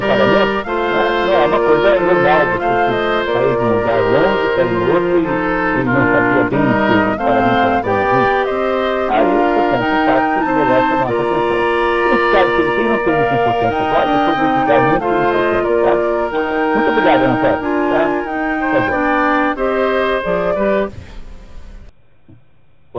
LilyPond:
<<
  \new Staff \with { instrumentName = "flute" } { \time 4/4 \tempo 4 = 92 d''4 f''4 d''4 c''4 | f''8 dis''8 d''4 c''2~ | c''4 ais'4 dis''4 f''4 | g''4 dis''4 f''4 g''4 |
a''4 ais''2. | f''4 g''2 f''8 dis''8 | d''4 g''2 gis''4 | g''2 dis''4 d''4 | }
  \new Staff \with { instrumentName = "oboe" } { \time 4/4 ais'4 c''4. ais'8 a'4 | c''4. ais'2~ ais'8 | a'4 f'4 ais'4 c''4 | d''4 c''4 ais'2 |
c''4 d''2.~ | d''4 dis''4. d''8 c''4 | ais'1~ | ais'8 c''8 d''4 c''4. b'8 | }
  \new Staff \with { instrumentName = "clarinet" } { \time 4/4 g'4 f'2.~ | f'2 g'4 f'4 | dis'4 d'4 dis'4 c'4 | g'2 f'4 dis'4~ |
dis'4 f'2. | ais'2 dis'4 f'4~ | f'4 dis'2 f'4 | dis'4 d'4 g'4 gis'8 g'8 | }
  \new Staff \with { instrumentName = "bassoon" } { \time 4/4 g4 a4 ais4 f4 | a4 ais4 dis4 f4~ | f4 ais,4 g4 a4 | b4 c'4 d'4 dis'4 |
c'4 ais2.~ | ais4 dis'8 d'8 c'8 ais8 a4 | ais4 dis4 dis'4 d'4 | dis'4 b4 c'4 f8 g8 | }
>>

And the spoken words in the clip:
o pagamento. Não é, não é uma coisa normal você se sair de um lugar longe para ir no outro e ele não sabia bem se o pagamento era bom ou ruim. Aí, portanto, um fato que merece a nossa atenção. O significado que ele tem não tem muita importância agora, depois vai ficar muito importante, tá? Muito obrigado, Antônio, tá? Por favor. O